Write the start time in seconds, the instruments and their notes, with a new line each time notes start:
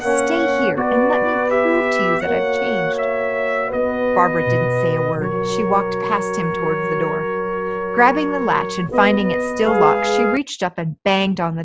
0.00 tuba A#3, trombone C#4, horn C#5, trumpet F#5
0.75 tuba B3, trombone F#4, horn B4, trumpet D5
1.49 trombone G4, trumpet E5
2.21 tuba A#3, trombone F#4, horn C#5, trumpet F#5
2.97 trumpet E5
3.67 tuba B3, horn B4, trumpet D#5
4.45 tuba B2
5.17 tuba F#3, horn A#4, trumpet C#5
8.90 tuba B3, horn B4, trumpet D#5
9.64 tuba G#3, trombone G#4, trumpet F5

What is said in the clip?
Stay here and let me prove to you that I've changed. Barbara didn't say a word. She walked past him towards the door. Grabbing the latch and finding it still locked, she reached up and banged on the